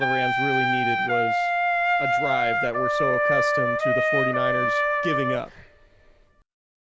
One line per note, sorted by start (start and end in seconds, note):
0.00 1.08 G5
1.08 2.71 F5
2.73 3.80 D5
3.80 4.33 D#5
4.33 5.41 D5